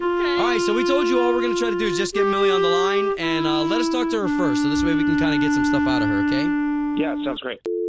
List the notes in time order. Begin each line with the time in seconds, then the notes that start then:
0.00 F4
2.12 G4
3.17 E4
4.20 D4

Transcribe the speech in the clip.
Okay. All right, so we told you all we're going to try to do is just get Millie on the line and uh, let us talk to her first. So this way we can kind of get some stuff out of her, okay? Yeah, sounds great.